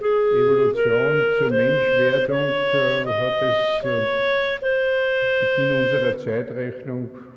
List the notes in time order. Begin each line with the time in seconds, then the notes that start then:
0.00 G#4
0.74 A#4
1.50 C5
2.29 C#5
3.05 D#5
3.82 C#5
4.61 C5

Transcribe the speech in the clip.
Evolution zur Menschwerdung äh, hat es äh, Beginn unserer Zeitrechnung